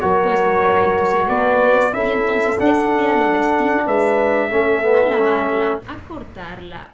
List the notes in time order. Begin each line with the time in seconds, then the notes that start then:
0.00 F#3 F#4 A#4 C#5
1.27 B3 B4 D5
1.92 C#4 E4 A4 E5
2.58 D4 F#5
3.85 G#3 B4 E5
4.50 A3 C#4 A4
4.82 B3
5.17 C#4